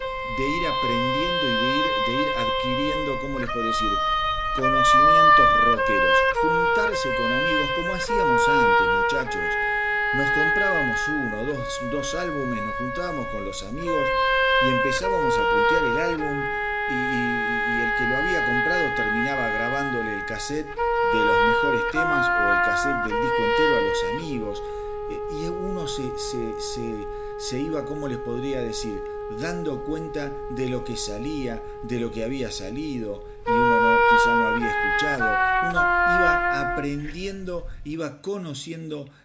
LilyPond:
\new Staff \with { instrumentName = "oboe" } { \time 4/4 \tempo 4 = 52 c''2. dis''4 | d''4 c''8 ais'8 c''4 ais'4 | gis'2 cis''2 | c''4 ais'4 gis'2~ |
gis'2 ais'4 f'4 | ais'4 gis'2.~ | gis'1~ | gis'4 ais'4 gis'8 fis'8 f'4 | }